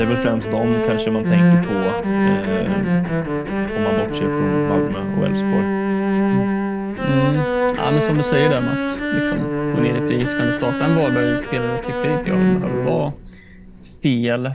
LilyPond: \new Staff \with { instrumentName = "cello" } { \time 4/4 \tempo 4 = 147 c'4 a2 f4 | ais4 g4 a8 g8 f8 e8 | d8 g8 a4 d2 | g1~ |
g4 c'4 b4 a4 | b4 cis'4 d'4 d4~ | d4 d'4 cis'4 d'4 | ais4 b4 fis4 b,4 | }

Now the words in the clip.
är väl främst dem kanske man tänker på eh, om man bortser från Malmö och Elfsborg. Mm. Mm. Ja, men som du säger där med att liksom gå ner i pris, kan det starta en Varberg-spelare tycker inte jag behöver vara fel